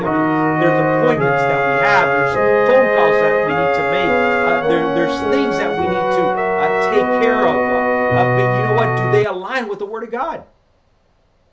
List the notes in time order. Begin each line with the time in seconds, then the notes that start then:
0.00 D#3 F#4 A#4 D#5
0.58 C5
1.15 C#3 G#4 C#5 F5
2.32 G#3 C5 D#5
3.47 C#4 C#5 F5
4.06 B3
4.61 A#3 C#4 F#5
5.22 G#3
5.77 F#4
5.83 F#3 B4
6.35 A#4 E5
6.93 B3 B4 D#5
8.10 B2
8.69 A4